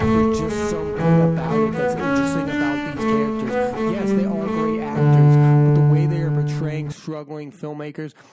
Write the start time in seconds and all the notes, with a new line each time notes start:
0.00 A3
0.48 G#3
0.98 E3
1.49 A3
1.73 B3
1.99 C#4
2.47 D4
2.98 A3
3.48 B3
3.76 A3
3.97 G3
4.46 A3
4.95 D3